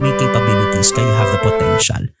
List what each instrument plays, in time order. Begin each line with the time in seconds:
0.00 bassoon G3, clarinet G4, oboe B4, flute D5
0.90 bassoon C4, oboe C5, flute E5
1.16 bassoon B3
1.38 bassoon A3, clarinet A4
1.60 oboe B4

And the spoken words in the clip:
may capabilities ka. You have the potential.